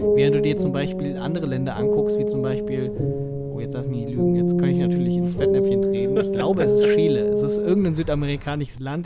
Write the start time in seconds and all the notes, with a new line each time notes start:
0.00 G#3
0.56 F#3
1.76 G#3
2.98 C#3
4.16 F3
5.37 G3
6.57 G#3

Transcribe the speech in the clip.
Während du dir zum Beispiel andere Länder anguckst, wie zum Beispiel Oh, jetzt lass mich nicht lügen. Jetzt kann ich natürlich ins Fettnäpfchen treten. Ich glaube, es ist Chile. Es ist irgendein südamerikanisches Land.